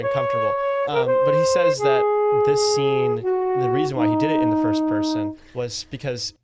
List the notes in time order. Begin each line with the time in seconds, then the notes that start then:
0.00 C#5
0.91 A#4
1.05 C5
1.76 G#4
3.19 F#4
3.93 D#4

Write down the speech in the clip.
uncomfortable. Um, but he says that this scene, the reason why he did it in the first person was because